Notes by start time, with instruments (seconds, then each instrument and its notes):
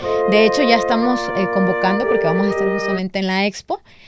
0.00 tuba A3, trombone F4, horn C5, trumpet D#5
0.99 tuba A#3, horn A#4, trumpet D5
2.00 tuba A3, trombone G4
2.49 tuba G3, trumpet D#5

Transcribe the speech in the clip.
De hecho, ya estamos eh, convocando, porque vamos a estar justamente en la expo,